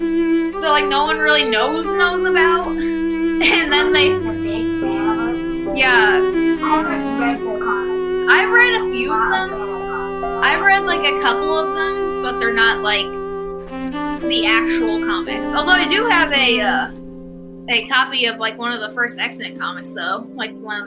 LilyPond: \new Staff \with { instrumentName = "viola" } { \time 4/4 \tempo 4 = 114 e'4 g'4 a'4. g'8 | fis'4 e'2 fis'4 | e'2. fis'4 | e'8 dis'8 cis'4 fis'2~ |
fis'2 g'2~ | g'1~ | g'2 c'8 d'8 e'4~ | e'4 d'2 b4 | }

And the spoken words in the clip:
that, like, no one really knows knows about. And then they, You're a big fan of it. yeah, I haven't read the comics. I've read a few of them. fan of comics. I've read like a couple of them, but they're not like the actual comics. Although I do have a uh, a copy of like one of the first X Men comics, though, like one of